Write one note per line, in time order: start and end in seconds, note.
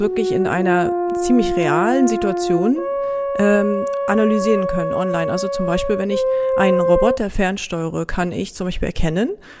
0.00 0.53 F#4
0.53 2.74 F4
2.74 6.08 C#5
6.08 7.18 C5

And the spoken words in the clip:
wirklich in einer ziemlich realen Situation ähm, analysieren können online. Also zum Beispiel, wenn ich einen Roboter fernsteuere, kann ich zum Beispiel erkennen,